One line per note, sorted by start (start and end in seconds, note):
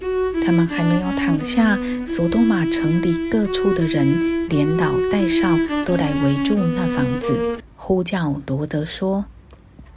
0.01 0.33 F#4
0.33 0.68 E4
0.68 1.02 D4
1.02 1.37 C#4
1.39 2.07 B3
2.07 3.45 E4
3.45 3.79 F#4
3.79 4.48 E4
4.51 5.18 F#4
5.18 5.68 E4
5.68 5.85 D4
5.87 6.56 C#4
6.56 7.21 B3
7.21 7.55 A#3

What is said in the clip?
他们还没有躺下，索多玛城里各处的人，连老带少，都来围住那房子，呼叫罗德说